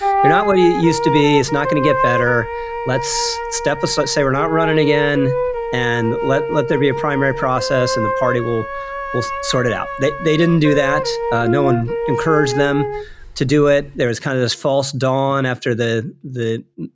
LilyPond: \new Staff \with { instrumentName = "flute" } { \time 4/4 \tempo 4 = 147 g'4 gis'4 ais'4 a'8 ais'8 | c''4. ais'2~ ais'8~ | ais'2~ ais'8 gis'4 ais'8~ | ais'8 b'4 ais'2~ ais'8~ |
ais'2~ ais'8 c''4.~ | c''8 cis''2.~ cis''8~ | cis''2 c''4 ais'4 | f'4 ais'4 gis'2 | }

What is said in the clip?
you're not what you used to be. It's not going to get better. Let's step aside. Say we're not running again, and let let there be a primary process, and the party will." will sort it out. They, they didn't do that. Uh, no one encouraged them to do it. There was kind of this false dawn after the the